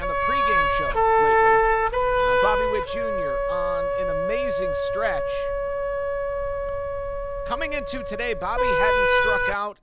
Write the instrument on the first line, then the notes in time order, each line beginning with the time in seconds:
oboe
0.00 C#5
0.94 A4
1.92 B4
2.86 C#5
8.56 B4